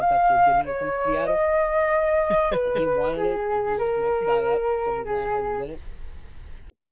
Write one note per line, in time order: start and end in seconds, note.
0.00 0.63 F5
0.65 1.25 C#5
1.25 2.51 D#5
2.51 3.15 B4
3.16 3.78 G#4
3.78 5.04 A#4
5.04 5.67 G#4